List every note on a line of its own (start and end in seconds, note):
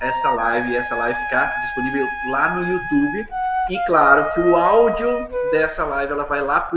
0.00 0.37 A#5
0.37 3.27 G#5
3.29 3.69 F#5
3.73 3.89 F5
3.89 5.29 D#5
5.29 5.69 B4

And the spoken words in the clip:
essa live e essa live ficar disponível lá no YouTube e claro que o áudio dessa live ela vai lá para